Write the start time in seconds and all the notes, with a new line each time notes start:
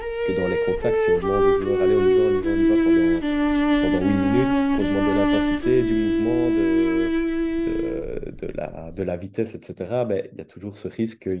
0.00 A#4
0.81 A4
1.21 G4
1.62 F#4
2.43 E4
3.21 D4
4.01 C#4
4.80 D4
5.62 E4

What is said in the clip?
que dans les contacts. Si on demande aux joueurs, allez, on y va, on y va, on y va pendant, pendant 8 minutes, qu'on demande de l'intensité, du mouvement, de, de, de la, de la vitesse, etc., ben, il y a toujours ce risque qu'il